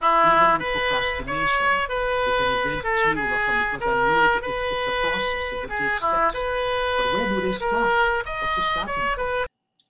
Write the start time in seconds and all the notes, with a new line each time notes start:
0.01 E4
0.59 B4
1.26 C#5
1.88 B4
2.83 A4
3.15 G#4
3.80 A#4
4.41 B4
5.69 G#4
6.00 E4
6.33 B4
7.60 A#4
8.25 D#5
8.86 C#5
9.17 B4